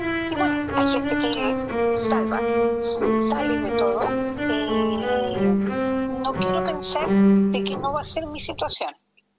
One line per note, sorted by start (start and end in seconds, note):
0.00 0.33 E4
0.35 0.68 D4
0.71 1.03 C#4
1.03 1.35 D4
1.35 1.69 C4
1.70 2.03 A#3
2.03 2.35 A3
2.35 3.01 A#3
3.04 3.37 A3
3.37 3.67 D4
3.67 4.01 A#3
4.04 4.37 C4
4.37 4.68 D4
4.68 5.01 A3
5.01 5.35 B3
5.35 5.68 G3
5.68 6.35 C4
6.36 7.02 F#3
7.06 7.73 G3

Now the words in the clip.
Y bueno, hay gente que salva, sale de todo. Eh, no quiero pensar de que no va a ser mi situación.